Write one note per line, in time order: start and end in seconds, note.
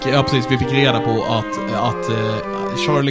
0.00 0.57 C4
0.00 0.61 D#4
0.00 1.19 G4
0.00 0.60 C5
0.61 1.21 A#3
0.61 1.20 D4
0.61 1.17 G4
1.17 1.51 G#3
1.17 1.80 D#4
1.17 1.77 C5
1.17 2.41 C5
1.53 1.83 G3
1.82 2.42 F3
1.82 2.42 G#4
1.82 3.01 D5
2.41 3.01 G3
2.41 2.72 G4
2.41 3.01 B4
2.73 3.01 F4